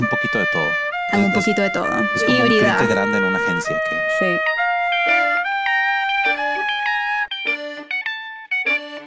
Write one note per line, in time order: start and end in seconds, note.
0.01 0.91 D5
0.91 1.82 F5
1.83 2.72 D5
2.72 3.63 A#4
3.64 4.55 D#5
4.57 5.44 F5
5.44 6.35 G5
6.36 7.27 G#5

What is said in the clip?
un poquito de todo. Hago un poquito de todo. Es como Híbrida. un cliente grande en una agencia que Sí.